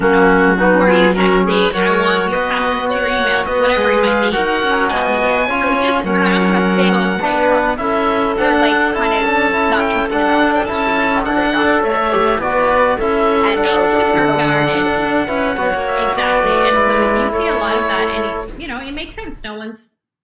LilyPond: <<
  \new Staff \with { instrumentName = "oboe" } { \time 4/4 \tempo 4 = 104 fis'4. gis'8 ais'8 b'8 cis''4 | dis''4 fis''4 dis''4 f''8 fis''8~ | fis''8 gis''2 fis''4.~ | fis''4. e''4 fis''4 a''8~ |
a''4 g''8 fis''8. g''16 a''4 fis''8~ | fis''8 e''4 d''4 e''4 fis''8~ | fis''2.~ fis''8 e''8 | d''2 cis''2 | }
  \new Staff \with { instrumentName = "clarinet" } { \time 4/4 cis'4 dis'8 f'8 fis'8 gis'8 ais'4 | b'4 cis''4 b'4. ais'8~ | ais'8 dis''4 cis''4 ais'4.~ | ais'8 b'4 a'2~ a'8~ |
a'1 | d''8 cis''4 b'4 a'4.~ | a'2~ a'8 b'8 cis''4 | b'2 a'2 | }
  \new Staff \with { instrumentName = "trombone" } { \time 4/4 ais4 b4 cis'4 fis'4~ | fis'2~ fis'8 gis'4 fis'8~ | fis'4. f'4 cis'4.~ | cis'8 d'4 e'4 d'4 e'8 |
d'8 e'4 d'4 e'4 d'8 | a'4 g'8 fis'4 e'4 d'8~ | d'2~ d'8 e'8 fis'4~ | fis'4 e'2. | }
  \new Staff \with { instrumentName = "cello" } { \time 4/4 fis1 | b4. ais8 b8 gis4 dis'8 | cis'8 b4 cis'4 fis4.~ | fis8 b4 cis'4 d'4 cis'8~ |
cis'4. d'4 cis'4 d'8~ | d'8 a4 b4 cis'4 d'8~ | d'8 d4 d'4 cis'8 b16 ais8. | b8 a8 gis4 a2 | }
>>